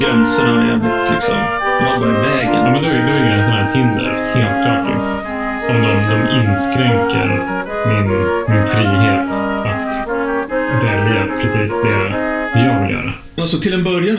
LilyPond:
<<
  \new Staff \with { instrumentName = "flute" } { \time 4/4 \tempo 4 = 149 ais'2 f''2 | g''4 dis''4 f''4 g''4~ | g''2 dis''4 f''4 | dis''1 |
f''4. fis''8 gis''4 dis''4 | cis''4 dis''4 f''4 dis''4~ | dis''4 cis''4 c''4 ais'4 | gis'4 cis''4 dis''4 f''4 | }
  \new Staff \with { instrumentName = "oboe" } { \time 4/4 f'2 c''4 d''4~ | d''4 c''4 ais'2~ | ais'2 gis'2 | ais'4 gis'2.~ |
gis'4 ais'4 gis'8 ais'8 b'4 | ais'4 gis'8 fis'8 f'4 ais'4 | gis'8 g'8 f'8 g'8 gis'4 g'4 | gis'4 ais'4 gis'2 | }
  \new Staff \with { instrumentName = "clarinet" } { \time 4/4 d'2 f'4 ais'4 | g'2 f'4 dis'4~ | dis'2. cis'4~ | cis'4 c'4 cis'4 dis'4 |
cis'2. gis'4 | f'4 dis'4 cis'2 | c'4 cis'4 dis'2~ | dis'4 f'4 dis'4 cis'4 | }
  \new Staff \with { instrumentName = "bassoon" } { \time 4/4 ais2 a4 ais4 | b4 c'4 d'4 dis'4~ | dis'2 c'4 cis'4 | g4 gis4 ais4 c'4 |
cis'4 ais4 f8 fis8 gis4 | ais4 c'4 cis'4 g4 | gis4 ais4 c'8 cis'8 dis'8 cis'8 | c'4 ais4 c'4 cis'4 | }
>>